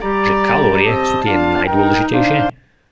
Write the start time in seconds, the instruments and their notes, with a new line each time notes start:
0.00 bassoon G3, clarinet G4, oboe D5, flute A#5
0.84 bassoon C4, oboe D#5, flute A5
1.24 bassoon D4, clarinet F4, oboe F5
1.66 bassoon D#4, clarinet D#4, oboe A#4, flute G5
2.10 bassoon D4, oboe C5, flute F5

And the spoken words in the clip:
že kalórie sú tie najdôležitejšie,